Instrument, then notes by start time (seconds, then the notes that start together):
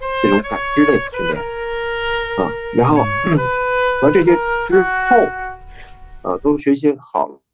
oboe
0.00 C5
0.43 C#5
1.12 B4
1.35 A#4
2.95 C#5
3.36 B4
4.25 A#4
4.70 F#4